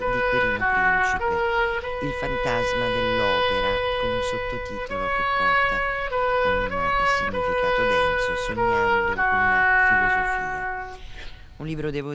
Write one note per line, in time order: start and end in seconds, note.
0.00 0.59 B4
0.59 1.19 F#4
1.19 1.81 A#4
1.82 4.88 B4
4.89 6.10 C#5
6.10 6.70 B4
6.70 7.31 C#5
7.32 8.55 B4
8.56 9.16 A#4
9.16 11.00 F#4